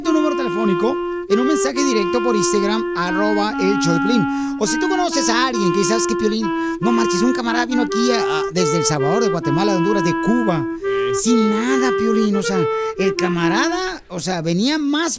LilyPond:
\new Staff \with { instrumentName = "clarinet" } { \time 4/4 \tempo 4 = 139 f'2. g'4 | f'2. dis'4 | cis'2~ cis'8. dis'4 e'16~ | e'8. f'2 e'4 f'16~ |
f'4~ f'16 e'8 d'8 g'4. a'16~ | a'8. g'4 e'2~ e'16~ | e'4 g'4 a'4 g'4~ | g'8 a'16 ais'16 a'4 g'8 f'8 e'4 | }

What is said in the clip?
tu número telefónico en un mensaje directo por Instagram, arroba el show de Piolín. O si tú conoces a alguien que sabes que Piolín, no marches, un camarada vino aquí a- a- desde El Salvador, de Guatemala, de Honduras, de Cuba, sin nada, Piolín. O sea, el camarada, o sea, venía más